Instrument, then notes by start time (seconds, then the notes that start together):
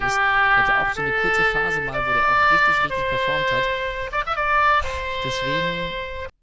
oboe
0.00 G4
0.95 A4
1.92 D5
2.89 C5
4.12 D5
4.26 E5
4.35 D5
4.83 C5